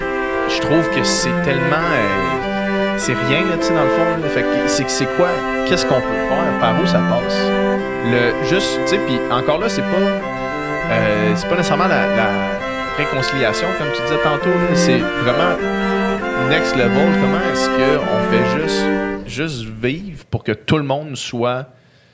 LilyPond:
<<
  \new Staff \with { instrumentName = "violin" } { \time 4/4 \tempo 4 = 100 c''2. e''4 | d''4 e''4 c''4 d''4 | e''2. d''4~ | d''4 c''2. |
d''4 e''2 d''4~ | d''4 e''4 f''8 e''8 d''4 | c''4 d''4 e''4 f''4~ | f''4 e''4 d''8 c''8 ais'4 | }
  \new Staff \with { instrumentName = "trumpet" } { \time 4/4 g'4 a'4. b'8 c''4 | b'2 a'4 g'4~ | g'2 a'2 | g'1 |
b'4 c''2 b'4~ | b'4 c''2 ais'4 | a'8 g'8 f'4 g'4 f'4 | g'2 a'4 g'4 | }
  \new Staff \with { instrumentName = "cello" } { \time 4/4 e'2 f'4 g'4~ | g'4 e'2 d'4 | c'1 | b4 e'2. |
g'1~ | g'2 f'2~ | f'8 dis'8 d'8 c'8 ais4 c'4 | g4 c'4 a4 d'4 | }
  \new Staff \with { instrumentName = "cello" } { \time 4/4 c'8 ais8 a8 g8 f8 e8 d8 c8 | g4 gis4 a4 b4 | c'4. b8 a8 g8 f4 | g4 c2. |
g4 c8 d8 e8 f8 g4~ | g4 c'8 ais8 a4 ais4 | f4 ais8 a8 g4 a4 | b4 c'4 fis4 g4 | }
>>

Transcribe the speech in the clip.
je trouve que c'est tellement. euh, c'est rien, là, tu sais, dans le fond. Là. Fait que c'est quoi? Qu'est-ce qu'on peut faire? Par où ça passe? Le, juste, tu sais, puis encore là, c'est pas. euh, c'est pas nécessairement la, réconciliation, comme tu disais tantôt. C'est vraiment next level. Comment est-ce qu'on fait juste, juste vivre pour que tout le monde soit.